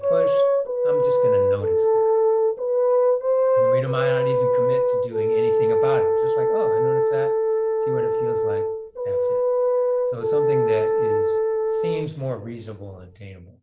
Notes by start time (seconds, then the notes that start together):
0.00 C#5
0.65 B4
1.60 A4
2.57 B4
3.20 C5
3.85 B4
5.11 A4
8.95 B4
10.20 A4